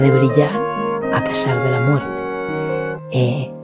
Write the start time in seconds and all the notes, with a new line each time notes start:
0.00 A3 C4 C5 F5
0.28 D#5
0.50 A#3 F4 A#4 C#5
1.01 C4 D#4 D#5
1.22 G#4
1.48 C#4 F5
1.99 F#3 A#4 F#5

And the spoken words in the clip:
de brillar a pesar de la muerte. Eh,